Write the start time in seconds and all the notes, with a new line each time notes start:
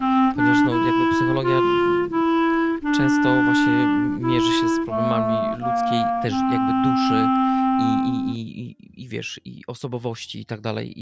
0.00 C4
0.35 D4
0.69 E4
1.41 F4
2.08 E4
2.82 D4
4.19 E4
4.86 A3
5.59 A#3
6.27 C4